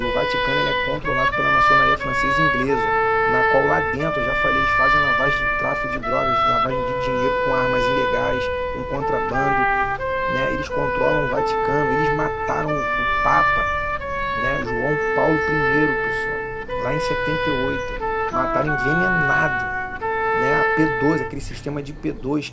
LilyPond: \new Staff \with { instrumentName = "oboe" } { \time 4/4 \tempo 4 = 90 b'4. cis''8 d''4 cis''4 | a'2 d''2~ | d''4 e''4 b'2~ | b'4. a'8 g'4 c''4 |
b'4 a'2 d''4~ | d''4 cis''4 a'2~ | a'4 b'2 a'8 e'8 | fis'2 a'2 | }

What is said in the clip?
o Vaticano ele é controlado pela maçonaria francesa e inglesa, na qual lá dentro, já falei, eles fazem lavagem do tráfico de drogas, lavagem de dinheiro com armas ilegais, com contrabando. Né? Eles controlam o Vaticano, eles mataram o Papa né? João Paulo I, pessoal, lá em 78, mataram envenenado, né, a P2, aquele sistema de P2